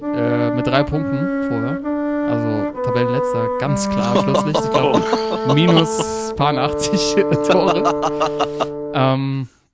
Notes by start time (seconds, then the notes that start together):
0.00 D4
0.89 C#4
1.82 D4
2.73 B3
3.64 G3
4.52 A3
6.37 D3